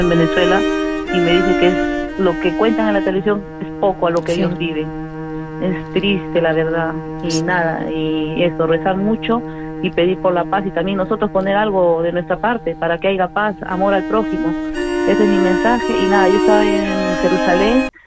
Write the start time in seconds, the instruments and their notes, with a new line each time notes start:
0.00 cello D#4, viola G4, violin A#4 D#5
1.06 cello D4, viola F4, violin F5
2.09 cello D#4, viola D#4, violin G5
3.16 cello D#3
13.70 cello D#4
14.73 cello D4, viola F4, violin A#5
15.78 cello D#4, viola F#4, violin D#5
16.83 cello C4, viola D#4, violin G#5